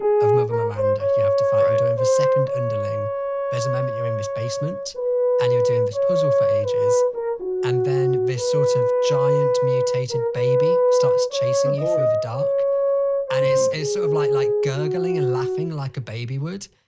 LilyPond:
\new Staff \with { instrumentName = "horn" } { \time 4/4 \tempo 4 = 122 gis'4 ais'8 c''8 cis''2 | c''4 cis''2.~ | cis''2 b'2 | cis''4. b'4 ais'8 fis'4~ |
fis'4 b'2.~ | b'8 ais'8 b'2 cis''4 | dis''4 cis''2 c''4 | gis'2 fis'2 | }